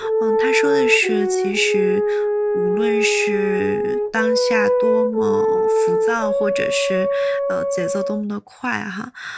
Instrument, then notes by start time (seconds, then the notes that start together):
horn
0.00 A4
1.03 F#4
1.52 G#4
4.14 B4
5.13 A4
6.18 C#5